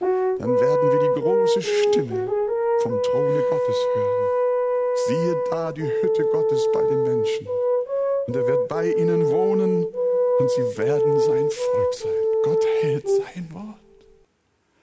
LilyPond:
\new Staff \with { instrumentName = "horn" } { \time 4/4 \tempo 4 = 145 fis'4 b'2 ais'4 | gis'4 fis'8 gis'8 ais'4 b'4~ | b'1~ | b'2 a'2~ |
a'2 b'4 cis''4 | b'4 a'2. | b'2 a'2 | b'4 a'2~ a'8 g'8 | }